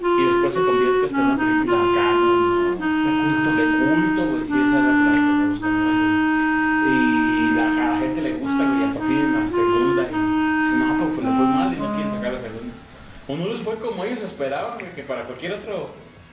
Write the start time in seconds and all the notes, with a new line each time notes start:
0.00 F4
0.51 F#4
1.09 C#4
1.36 D#4
1.65 F4
2.77 D#4
4.47 D4
5.58 D#4
8.39 C#4
8.96 D#4
9.49 F4
10.09 D#4
11.19 C4
11.73 G#3